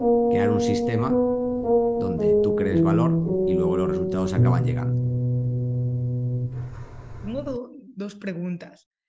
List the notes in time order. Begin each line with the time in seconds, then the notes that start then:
0.00 A#3
1.09 B3
1.63 A#3
2.17 G#3
2.71 E3
3.26 F#3
4.36 B2